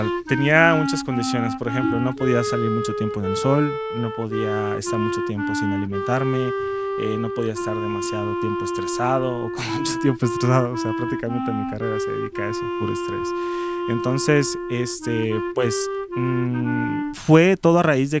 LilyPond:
\new Staff \with { instrumentName = "clarinet" } { \time 4/4 \tempo 4 = 112 f'8 dis'8 cis'4 c'4 cis'4 | gis'2 a'2 | g'4 f'4 d'4 g'4~ | g'2 f'2~ |
f'2 e'4 f'4 | e'4 c'4 g'4 f'4~ | f'1 | dis'8 f'8 g'4 f'8. dis'16 d'4 | }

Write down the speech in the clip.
a dar. Tenía muchas condiciones, por ejemplo, no podía salir mucho tiempo en el sol, no podía estar mucho tiempo sin alimentarme, eh, no podía estar demasiado tiempo estresado o con mucho tiempo estresado. O sea, prácticamente mi carrera se dedica a eso, puro estrés. Entonces, este, pues mm, fue todo a raíz de